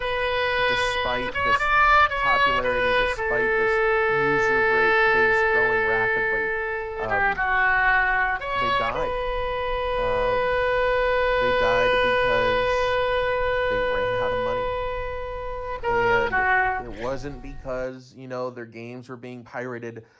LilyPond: \new Staff \with { instrumentName = "oboe" } { \time 4/4 \tempo 4 = 114 b'2~ b'8 cis''8 d''4 | cis''4 b'4 a'2~ | a'1~ | a'4. g'8 fis'2 |
cis''4 b'2.~ | b'1~ | b'1~ | b'2 ais'4 fis'4 | }